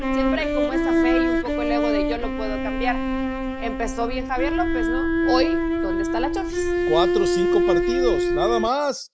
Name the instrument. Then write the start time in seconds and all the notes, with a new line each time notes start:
viola
0.00 C4
0.41 D4
0.71 E4
1.46 D4
2.20 C4
4.37 E4
6.52 F4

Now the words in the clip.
Siempre hay como esa fe y un poco el ego de yo lo puedo cambiar. Empezó bien Javier López, ¿no? Hoy, ¿dónde está la Chofis? Cuatro o cinco partidos, nada más.